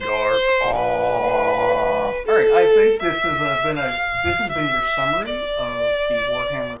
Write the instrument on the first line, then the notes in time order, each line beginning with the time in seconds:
violin
0.00 C5
0.75 B4
2.25 A4
2.99 E5
3.75 F5
4.49 E5
5.26 D5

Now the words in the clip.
dark. Oh. All right, I think this has uh, been a this has been your summary of the Warhammer